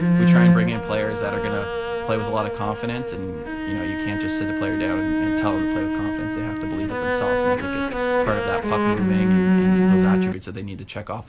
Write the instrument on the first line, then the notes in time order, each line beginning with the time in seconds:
cello
0.00 F3
0.69 A#3
3.45 D#4
6.89 B3
7.60 C#4
7.92 B3
8.28 A#3
8.62 G#3
8.98 F#3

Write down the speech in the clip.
we try and bring in players that are going to play with a lot of confidence, and you know, you can't just sit a player down and, and tell them to play with confidence. They have to believe it themselves, and I think it, part of that puck moving and, and those attributes that they need to check off